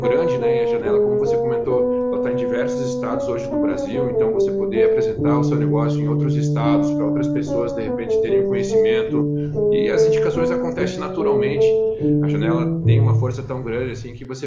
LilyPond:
\new Staff \with { instrumentName = "tuba" } { \time 4/4 \tempo 4 = 145 b4 ais4 gis4 ais4 | b2.~ b8 cis'8~ | cis'8 d'8 cis'8 b8 a8 g4 a8~ | a8 d2.~ d8 |
d'2 cis'4 b8 a8 | g4 a4 d4 gis4 | a4 b4 fis4 gis4 | a4 d4 e4 a,4 | }